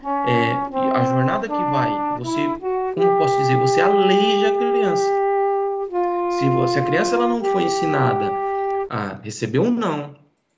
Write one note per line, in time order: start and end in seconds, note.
0.00 0.69 C#4
0.69 1.43 C4
1.45 2.20 D4
2.20 2.57 E4
2.58 2.94 F#4
2.94 5.88 G4
5.88 7.36 F4
7.38 8.86 G4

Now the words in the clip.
é, a jornada que vai, você, como posso dizer, você aleija a criança. Se, você, a criança ela não foi ensinada a receber um não,